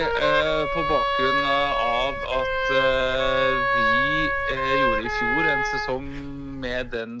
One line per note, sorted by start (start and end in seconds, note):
0.00 0.20 A#4
0.20 0.43 C5
0.44 2.27 C#5
2.31 3.18 C5
3.18 4.55 C#5
4.55 5.00 C5
5.04 5.96 G#4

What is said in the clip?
eh, på bakgrunn av at eh, vi eh, gjorde i fjor en sesong med den